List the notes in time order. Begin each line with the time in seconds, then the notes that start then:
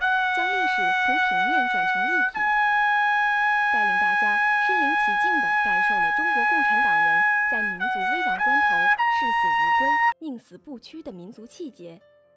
0.00 F#5
2.33 G#5
7.79 F#5
8.38 G#5
8.97 A#5